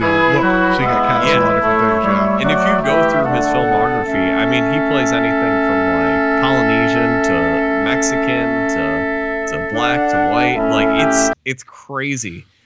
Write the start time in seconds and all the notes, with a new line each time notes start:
0.00 E3 E4 G#4 B4
0.41 F#3 F#4
0.79 G#3 B3 E4
1.19 E3 G#3
1.60 A3 C#5
2.02 G3
2.42 F#3 F#4 D5
2.82 E3 G4 E5
3.23 D3 A4 F#5
3.66 B3
4.04 A3 C#4 E5
9.71 D4 F#5
10.53 A2 C#4 E5
10.96 G4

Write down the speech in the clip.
know look. So he got cast in Yeah. a lot of different things. Yeah. And if you go through his filmography, I mean, he plays anything from like Polynesian to Mexican to to black to white. Like it's it's crazy